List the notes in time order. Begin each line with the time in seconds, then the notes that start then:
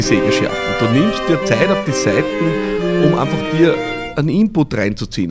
0.00 C3 D#4 G4 C5
0.47 B3 G4 D5 F5
0.92 C4 D#5
1.15 C5
1.39 G3 D5
1.52 B4
1.85 C4 D#4 G4 C5
2.09 A#3
2.29 G#3 G#4
2.53 G3
2.77 F3 F4 D5
3.20 G3 D#4 A#4 D#5
3.47 D#3
3.68 A#2 F5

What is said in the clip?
Säge schärfen. Du nimmst dir Zeit auf die Seiten, um einfach dir einen Input reinzuziehen